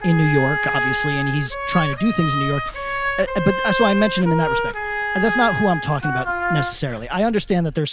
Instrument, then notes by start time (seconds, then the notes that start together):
oboe
0.00 G#4
1.50 C#5
1.96 D#5
2.74 C#5
3.26 C5
4.25 A#4
4.73 G#4
6.01 F#4
6.24 F4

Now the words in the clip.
in New York, obviously, and he's trying to do things in New York. Uh, but so I mentioned him in that respect. And that's not who I'm talking about necessarily. I understand that there's